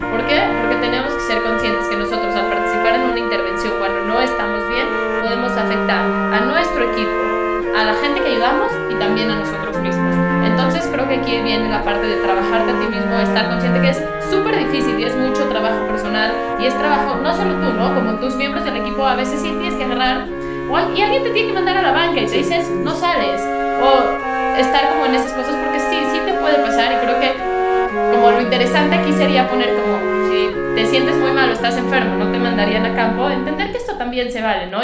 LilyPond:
<<
  \new Staff \with { instrumentName = "flute" } { \time 4/4 \tempo 4 = 57 ais'4 d''4 f''4 d''4~ | d''4 dis''2~ dis''16 cis''8 c''16~ | c''16 cis''4 c''4 ais'4 cis''8.~ | cis''16 dis''4. cis''8 c''4 cis''8.~ |
cis''16 dis''2. cis''8.~ | cis''2 f''4 g''4 | gis''4 f''4 fis''8 f''8 dis''4~ | dis''4 cis''4 ais'2 | }
  \new Staff \with { instrumentName = "trumpet" } { \time 4/4 f'4 ais'4 c''4 ais'4~ | ais'2~ ais'16 c''4 ais'8.~ | ais'4~ ais'16 a'4 f'4 ais'8.~ | ais'4~ ais'16 gis'8 g'8 gis'8 fis'8 f'8.~ |
f'16 ais'4 gis'2~ gis'8.~ | gis'2 cis''2 | dis''4 cis''2. | c''4 gis'4 fis'2 | }
  \new Staff \with { instrumentName = "viola" } { \time 4/4 d'4 f'2.~ | f'4 g'4~ g'16 f'4.~ f'16~ | f'16 fis'8 dis'8 c'8 cis'16 dis'16 cis'4 f'8.~ | f'16 ais4 dis'2 cis'8.~ |
cis'2~ cis'16 c'4 f'8.~ | f'2 gis'4 ais'4 | gis'2 fis'8 gis'8 ais'4 | gis'8 fis'8 f'4 cis'2 | }
  \new Staff \with { instrumentName = "cello" } { \time 4/4 ais,4 ais4 a4 ais4~ | ais8 a8 g4~ g16 a4 ais8.~ | ais16 dis4 f4 ais,4 ais8 gis16~ | gis16 g8 f8 dis4 gis4 ais8 gis16~ |
gis16 fis4 gis2 cis8.~ | cis2 cis'4 c'8 ais8 | c'4 cis'8 c'8 ais8 gis8 fis4 | gis4 cis4 fis2 | }
>>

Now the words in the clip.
¿Por qué? Porque tenemos que ser conscientes que nosotros al participar en una intervención cuando no estamos bien podemos afectar a nuestro equipo, a la gente que ayudamos y también a nosotros mismos. Entonces creo que aquí viene la parte de trabajarte a ti mismo, estar consciente que es súper difícil y es mucho trabajo personal y es trabajo, no solo tú, ¿no? Como tus miembros del equipo a veces sí tienes que agarrar o y alguien te tiene que mandar a la banca y te Sí, dicen, sí. no sales. O estar como en esas cosas porque sí, sí te puede pasar y creo que como lo interesante aquí sería poner como, si te sientes muy mal o estás enfermo, no te mandarían a campo, entender que esto también se vale, ¿no?